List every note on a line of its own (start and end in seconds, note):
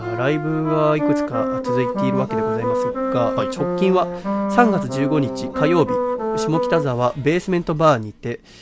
0.00 0.63 F4
0.63 0.95 E4
0.97 1.29 D4
1.31 1.63 C4
1.63 1.93 B3
1.93 2.26 G3
2.28 2.59 A3
2.59 2.92 B3
2.93 3.56 C4
3.56 4.21 F3
4.23 4.86 G3
4.86 5.51 C3
5.52 5.85 C4
5.85 6.17 B3
6.17 6.50 A3
6.51 6.84 B3